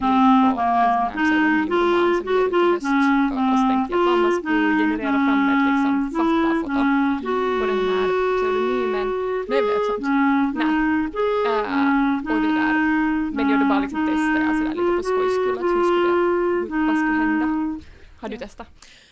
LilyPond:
\new Staff \with { instrumentName = "clarinet" } { \time 4/4 \tempo 4 = 108 c'4 ais4 dis'4 f'4 | fis'8 f'8 cis'4 c'4 f'4 | dis'4 cis'2 e'4 | cis'4 fis'2.~ |
fis'4 gis'4 cis'4 dis'4 | gis'4 cis'4 dis'2 | cis'4 dis'4. f'8 fis'4 | f'2 dis'2 | }